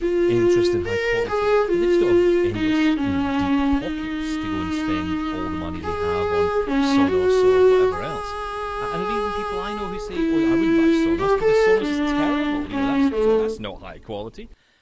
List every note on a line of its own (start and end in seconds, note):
0.01 0.85 F4
0.85 1.27 A#4
1.28 1.68 G#4
1.68 2.53 F4
2.54 2.97 D#4
2.97 3.81 C#4
3.81 5.82 D#4
5.83 6.67 G#4
6.67 7.08 C#4
7.08 7.91 F#4
7.91 10.13 G#4
10.15 11.18 E4
11.18 11.39 G4
11.40 11.81 A4
11.81 12.65 D4
12.71 13.11 C#4
13.11 13.53 A3